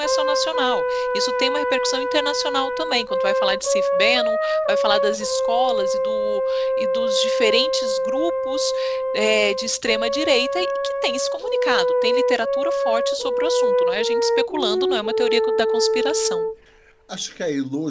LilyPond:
\new Staff \with { instrumentName = "horn" } { \time 4/4 \tempo 4 = 116 c''4 b'2.~ | b'2 c''4 cis''4 | dis''4 cis''4 c''2~ | c''1~ |
c''2. cis''4~ | cis''2 b'2 | cis''4. b'4. ais'4 | fis'4 a'2. | }